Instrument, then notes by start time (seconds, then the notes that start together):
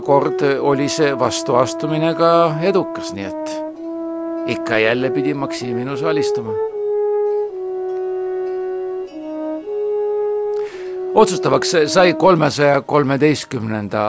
horn
0.00 F#4
0.53 E4
3.19 D#4
3.73 E4
4.82 F#4
5.37 E4
5.60 F#4
5.90 G#4
6.44 A4
6.70 G#4
7.48 F#4
9.11 D#4
9.62 G#4
10.71 F#4
11.78 D#4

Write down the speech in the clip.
kord oli see vastuastumine ka edukas, nii et ikka jälle pidi Maximinus alistuma otsustavaks sai kolmesaja kolmeteistkümnenda